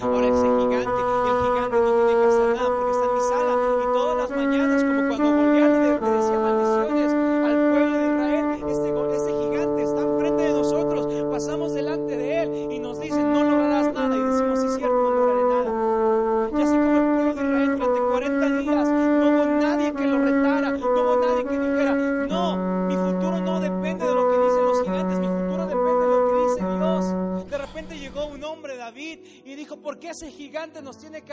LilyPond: \new Staff \with { instrumentName = "bassoon" } { \time 4/4 \tempo 4 = 70 b,4 b4 ais4 b4~ | b4 cis'4 d'4 a4 | d'2 d2~ | d2.~ d16 d'8.~ |
d'16 c'4 b4 a4 d'8.~ | d'16 cis'8 b8 cis'8 d'4. cis'8.~ | cis'16 b8. cis'4 fis2 | b4 fis4 b4 fis4 | }